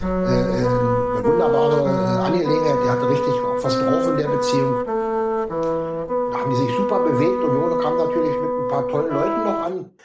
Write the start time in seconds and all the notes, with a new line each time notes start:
0.01 F#3
0.62 B3
1.22 A#3
1.84 F#3
2.43 B3
3.62 C4
4.24 B3
4.86 A3
5.48 E3
6.06 B3
9.07 E4